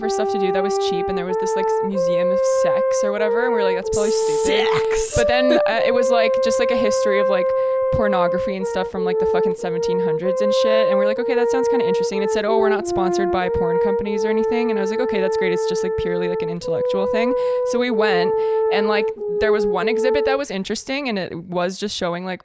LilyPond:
\new Staff \with { instrumentName = "horn" } { \time 4/4 \tempo 4 = 94 g'2 a'4 c''4~ | c''4 ais'4 a'2 | d''4 c''2.~ | c''4. ais'8 a'4 ais'4 |
c''4. ais'4. a'8 g'8 | f'4 ais'4 a'2~ | a'2 b'2 | a'2 gis'4 a'4 | }